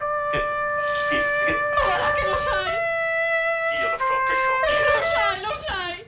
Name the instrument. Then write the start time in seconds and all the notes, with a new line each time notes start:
trumpet
0.00 D5
2.65 E5
3.99 C5
4.66 D5
5.00 E5